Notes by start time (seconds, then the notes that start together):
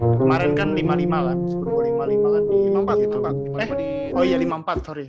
0.00 A#2
0.18 C3
0.41 D3
0.62 D#3
0.83 F3
1.66 A#3
2.05 G#3
2.48 G3
2.87 G#3
3.27 C#3
3.68 C#4
4.13 C4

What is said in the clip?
Nah, Kemarin kan terus- 55 kan, Super Bowl 55 kan di 54, di situ. 54, 55 di Oh iya Tracy. 54, sorry.